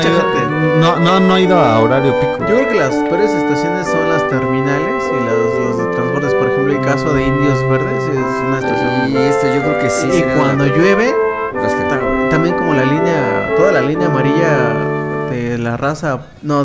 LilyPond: <<
  \new Staff \with { instrumentName = "trumpet" } { \time 4/4 \tempo 4 = 125 cis''4 d''4 e''4 fis''4 | g''4 e''4 fis''2 | d''4 e''2. | d''2 e''2~ |
e''4 c''4 g''4 f''4~ | f''4 e''4 d''4 c''4 | d''4 e''4 d''4 e''4~ | e''4 d''2. | }
  \new Staff \with { instrumentName = "horn" } { \time 4/4 ais'4 b'4 a'2 | b'4 a'2. | g'2. a'4~ | a'4 g'2.~ |
g'2. c''4 | d''4 c''4 b'4 a'4 | g'2. b'4 | a'8 e'8 fis'2. | }
  \new Staff \with { instrumentName = "trombone" } { \time 4/4 fis'2 e'4 d'4~ | d'4 e'4 d'2~ | d'4 c'2.~ | c'4 b4 c'2~ |
c'4 e'4 d'4 a'4 | g'2~ g'8 f'8 e'4 | d'4 c'4 d'2 | cis'4 a2. | }
  \new Staff \with { instrumentName = "tuba" } { \time 4/4 fis4 b4 cis'4 d'4 | b4 cis'4 d'2 | b4 c'4. b8 a8 g8 | f4 g4 c2~ |
c4 c'4 b4 a4 | b4 c'4 g4 a4 | b4 c'4 b4 g4 | a4 d2. | }
>>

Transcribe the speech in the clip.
Mucha ido, gente. no, no, no ha ido a horario pico. Yo creo que las peores estaciones son las terminales y las, los de transportes. Por ejemplo, el caso de Indios Verdes es una estación. Y este yo creo que sí. y sería de la cuando llueve. También como la línea, toda la línea amarilla de la raza, no,